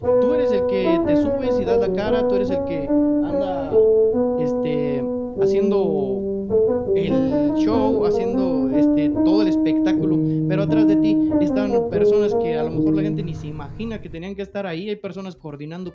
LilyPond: \new Staff \with { instrumentName = "tuba" } { \time 4/4 \tempo 4 = 146 b2 e'8 d'8 cis'8 b8 | ais8 fis8 b4 cis'4 d'4 | cis'4 a4 b2~ | b4 g2~ g8. a16~ |
a16 b8 g8 c'8 d'8 dis'8 c'8 gis8 ais16~ | ais16 c'4 d'4 dis'4.~ dis'16~ | dis'16 dis4.~ dis16 dis'4. d'8 | c'8 ais8 gis4 ais4 dis4 | }